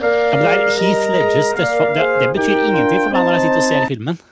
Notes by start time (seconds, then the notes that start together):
0.00 A#3 A#4 D5 F5
0.38 G#3
0.76 G3 D#5 A#5
1.16 G#3
1.54 A#3 D5 F5
1.96 G#4 C5
2.34 D#4 G4 A#4 G5
2.72 D4 F4
3.10 C4 D#4 C5 A5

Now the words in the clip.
Ja, men det er Heath Ledgers dødsfall det, det betyr ingenting for meg når jeg sitter og ser filmen.